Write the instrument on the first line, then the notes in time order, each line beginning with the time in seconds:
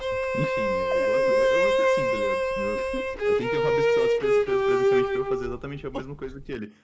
violin
0.00 C5
3.19 G#4
3.41 A#4
4.22 G#4
4.46 G4